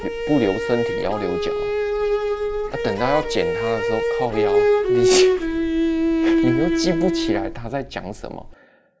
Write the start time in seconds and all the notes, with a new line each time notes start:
0.00 A#4
1.11 G#4
2.73 A#4
2.97 B4
3.23 A#4
4.32 G#4
4.84 F#4
5.38 E4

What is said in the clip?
不留身体要留脚。啊，等到要剪他的时候靠腰，你你又记不起来他在讲什么，